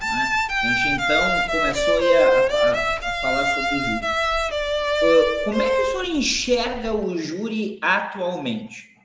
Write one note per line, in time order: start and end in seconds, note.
0.00 0.48 A5
0.48 0.98 G5
0.98 1.48 F5
1.48 1.73 E5
1.75 1.99 D5
1.99 2.49 C5
2.49 2.73 D5
2.73 2.99 E5
3.01 4.01 F5
4.01 4.51 E5
4.51 5.51 D5
5.52 6.03 C5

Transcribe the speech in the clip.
Né? A gente então começou a, a, a falar sobre o júri. Uh, como é que o senhor enxerga o júri atualmente?